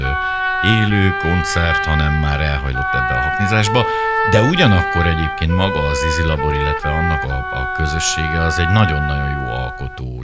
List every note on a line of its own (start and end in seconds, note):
0.01 0.88 F#4
0.88 2.70 G4
2.73 3.63 F#4
3.63 4.53 A4
4.53 5.44 G4
5.48 6.37 B4
6.37 6.81 A4
6.81 7.26 G4
7.29 10.01 F#4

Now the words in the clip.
élő koncert, hanem már elhajlott ebbe a haknizásba, de ugyanakkor egyébként maga az Izi Labor, illetve annak a, a közössége az egy nagyon-nagyon jó alkotó